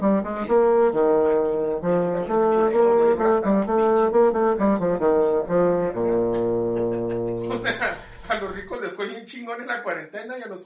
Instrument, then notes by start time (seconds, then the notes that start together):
bassoon
0.00 G3
0.23 G#3
0.47 A#3
0.92 D#3
1.81 F3
2.27 A3
2.72 A#3
3.17 A3
3.44 G3
3.66 A3
4.12 A#3
4.32 A3
4.58 G3
4.79 F3
4.98 D#3
5.48 F3
5.93 A#2